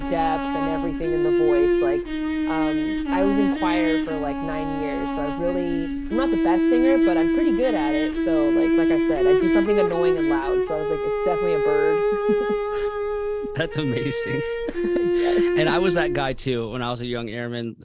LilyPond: \new Staff \with { instrumentName = "viola" } { \time 4/4 \tempo 4 = 118 cis'2 f'2 | dis'2 cis'4 dis'4 | cis'1 | e'2. dis'4 |
e'2 fis'8 e'8 gis'8 fis'8 | e'8 fis'8 gis'2.~ | gis'2. ais'4~ | ais'4 f'2. | }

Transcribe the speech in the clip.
depth and everything in the voice. Like um i was in choir for like nine years so i really i'm not the best singer but i'm pretty good at it. So like like i said i'd be something annoying and loud. So i was like it's definitely a bird That's amazing. Guess. and I was that guy too when I was a young airman,